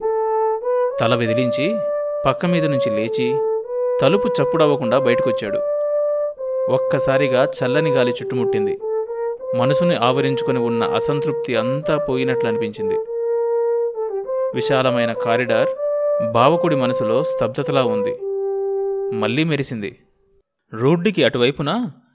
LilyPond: \new Staff \with { instrumentName = "horn" } { \time 4/4 \tempo 4 = 99 a'4 b'8 cis''8 d''2 | cis''4 a'4 b'2 | c''4 d''4. c''4.~ | c''8 b'4 g'4 a'8 ais'8 c''8~ |
c''8 ais'2~ ais'8 c''8 d''8 | ais'4 a'8 ais'4. a'16 g'16 c''8 | a'8 d''8 b'8 c''8 d''4 c''4~ | c''4 b'4 g'2 | }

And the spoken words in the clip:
తల వెదిలించి పక్క మీద నుంచి లేచి తలుపు చప్పుడవ్వకుండా బయటకొచ్చాడు. ఒక్కసారిగా చల్లని గాలి చుట్టుముట్టింది. మనసుని ఆవరించుకొని ఉన్న అసంతృప్తి అంతా పోయినట్లు అనిపించింది విశాలమైన కారిడార్ బావకుడి మనసులో స్తబ్దతలా ఉంది. మళ్ళీ మెరిసింది. రోడ్డుకి అటువైపున